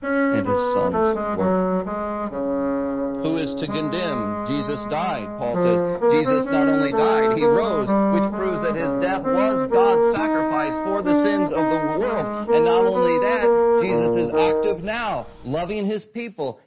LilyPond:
\new Staff \with { instrumentName = "bassoon" } { \time 4/4 \tempo 4 = 130 cis'4 b4 a8 gis8 fis4 | gis4 cis2. | gis1 | f4 ais8 c'8 cis'4 a4 |
ais8 gis8 g4 gis4 cis4 | c'4 ais4 dis'2 | d'4 dis'4 gis4 ais4 | b4 ais4 ais,4 dis4 | }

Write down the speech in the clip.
in His Son's work. Who is to condemn? Jesus died, Paul says. Jesus not only died, he rose, which proves that his death was God's sacrifice for the sins of the world. And not only that, Jesus is active now, loving his people.